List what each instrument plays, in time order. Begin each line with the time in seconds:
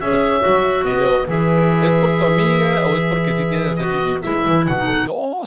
0.00 double bass C#4, clarinet G#4, horn C#5, oboe E5
0.40 double bass F#3, clarinet F#4
0.84 double bass B3, horn B4, oboe D#5
1.27 double bass E3, clarinet G#4, oboe E5
3.76 double bass B3, clarinet F#4, oboe D#5
4.22 double bass G#3, clarinet E4, oboe E5
4.46 double bass E3
4.67 double bass B2, oboe F#5
4.76 clarinet D#4
4.85 horn A4